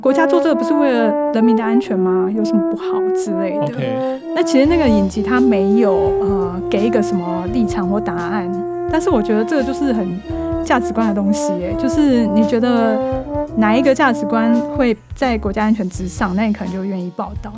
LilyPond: \new Staff \with { instrumentName = "horn" } { \time 4/4 \tempo 4 = 129 cis'4 e'4 d'4 a'8 g'8 | fis'4 e'4 fis'4 e'8 d'8 | c'4 e'4 d'4 g'4~ | g'2 f'4. e'8 |
f'1~ | f'2 e'4 f'8 e'8 | d'4 e'4 d'4 c'4~ | c'8 d'8 e'4 d'2 | }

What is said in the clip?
国家做这个不是为了人民的安全吗？有什么不好之类的？Okay. 那其实那个影集它没有呃给一个什么立场或答案，但是我觉得这个就是很。价值观的东西，哎，就是你觉得哪一个价值观会在国家安全之上，那你可能就愿意报道。